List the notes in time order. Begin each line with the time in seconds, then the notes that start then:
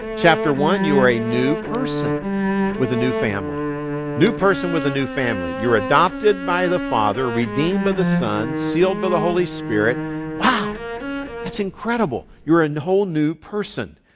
0.00 A3
0.56 G3
1.09 A3
1.66 D3
2.21 G3
2.74 A3
3.29 D3
4.43 C#4
4.97 C4
6.08 C#4
7.15 A#3
7.43 G#3
7.72 G3
7.96 F3
8.24 D#3
8.81 G#3
9.38 D#3
10.49 G#3
10.75 A#3
11.00 C#4
11.26 A#3